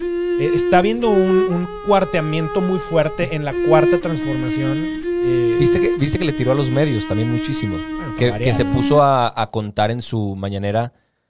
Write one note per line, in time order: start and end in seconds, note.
0.00 0.99 F4
1.02 1.49 F#4
1.49 3.49 G#4
3.51 4.01 F4
4.01 5.01 D#4
5.03 5.99 F4
5.99 8.49 D#4
8.49 8.99 C#4